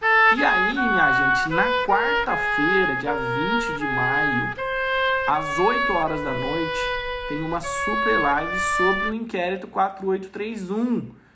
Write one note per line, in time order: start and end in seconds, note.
0.01 0.36 A4
0.36 0.74 G#4
0.75 1.50 F#4
1.50 1.88 B4
1.88 2.26 A#4
2.27 3.03 G#4
3.05 3.79 A#4
3.79 4.55 G#4
4.57 5.33 C5
5.33 6.06 C#5
6.06 7.58 B4
7.62 8.36 C#5
8.36 9.12 D5